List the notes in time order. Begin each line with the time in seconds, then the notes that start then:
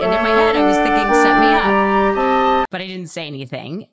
0.00 A3 A4 C#5 E5
0.51 D4 D5 F#5
1.06 A#3 D4 G5
1.33 A3
1.61 G3 G4 A#5
2.13 C4 D#5 A5